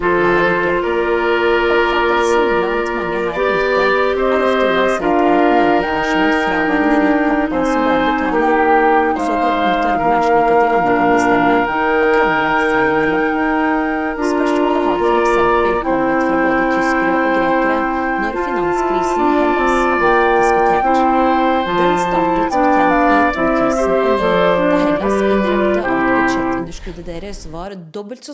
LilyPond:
<<
  \new Staff \with { instrumentName = "flute" } { \time 4/4 \tempo 4 = 72 c''4 d''2.~ | d''4 dis''4 f''4 g''4~ | g''4 gis''4 g''4 f''4~ | f''2 g''2~ |
g''4 ais''2 g''4~ | g''2 a''2 | g''2 a''4 g''8 f''8 | e''4 d''2 c''4 | }
  \new Staff \with { instrumentName = "oboe" } { \time 4/4 a'4 ais'2. | d''4 c''4 ais'2~ | ais'4 c''4 g'4 c''4 | ais'1~ |
ais'2 d''4 c''4~ | c''2. d''4~ | d''4 c''2 d''4~ | d''8 c''4. b'4 g'4 | }
  \new Staff \with { instrumentName = "clarinet" } { \time 4/4 f'1 | g'2 f'4 dis'4~ | dis'1~ | dis'4 d'4 dis'2~ |
dis'4 f'2 e'4~ | e'2 f'2~ | f'4 e'4 f'8 e'8 d'4 | e'8 g'8 a'8 d'8 g'8 f'8 e'4 | }
  \new Staff \with { instrumentName = "bassoon" } { \time 4/4 f4 ais2. | b4 c'4 d'4 dis'4 | d'4 c'4 ais4 gis4 | ais4 ais,4 dis2 |
dis'4 d'4 ais4 c'4~ | c'2 f'8 e'8 d'8 c'8 | ais4 c'4 f4 b4 | c'4 f4 g4 c4 | }
>>